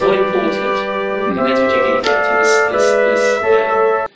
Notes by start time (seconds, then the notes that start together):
0.00 G3 G4 B4 D5
1.36 C4 C5 E5
1.73 B3
2.02 A3 A4 D5 F5
2.71 G#3 B4 E5
3.41 A3 A4 C#5